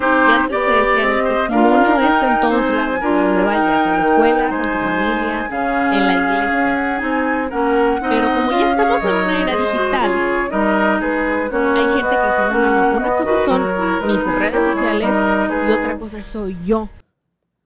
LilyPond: <<
  \new Staff \with { instrumentName = "flute" } { \time 4/4 \tempo 4 = 120 c''4 d''4 dis''4 f''4 | g''4 gis''2 g''4~ | g''4 gis''2 f''4~ | f''4. fis''8 gis''4 fis''4~ |
fis''4 f''4 dis''2 | cis''4 dis''4 b'4 cis''4 | dis''4 fis''4 dis''4 cis''4 | b'4 cis''4 dis''4 b'4 | }
  \new Staff \with { instrumentName = "oboe" } { \time 4/4 g'4 d''4. c''8 ais'4~ | ais'4 c''4 ais'2~ | ais'4 c''2 gis'4~ | gis'2. ais'4 |
dis''4. cis''4. c''4 | gis'4 ais'4 gis'4 fis'4~ | fis'2~ fis'8 b'8 ais'4~ | ais'8 gis'8 g'8 gis'8 ais'4 gis'4 | }
  \new Staff \with { instrumentName = "clarinet" } { \time 4/4 dis'4 g'2 f'4 | dis'2 f'4 dis'4~ | dis'2. cis'4~ | cis'2 dis'4 cis'4 |
dis'4 f'8 gis'8 ais'8 dis'8 gis'8 fis'8 | f'4 dis'2 cis'4 | b4 cis'4 b8 fis'4 e'8 | dis'4 e'4 dis'2 | }
  \new Staff \with { instrumentName = "bassoon" } { \time 4/4 c'4 b4 c'4 d'4 | dis'4 c'4 d'4 dis'4 | dis4 gis2 cis4~ | cis4 cis'4 c'4 ais4 |
c'4 cis'4 fis4 gis4 | cis4 g4 gis4 ais4 | b4 ais4 b8 dis8 fis4 | gis8 b8 ais8 gis8 g4 gis4 | }
>>